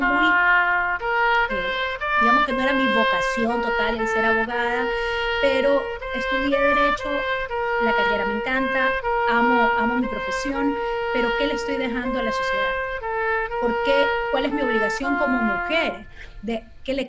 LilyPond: \new Staff \with { instrumentName = "oboe" } { \time 4/4 \tempo 4 = 120 f'2 ais'4 c''4 | d''4 c''2 ais'4 | a'4 ais'2. | c''4 d''4 c''4 ais'4~ |
ais'4 c''4 ais'2 | c''4 ais'2. | c''2 a'4 ais'4~ | ais'4 a'4 f'2 | }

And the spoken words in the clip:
muy... Eh, digamos que no era mi vocación total el ser abogada, pero estudié derecho, la carrera me encanta, amo, amo mi profesión, pero ¿qué le estoy dejando a la sociedad? ¿Por qué? ¿Cuál es mi obligación como mujer? de qué le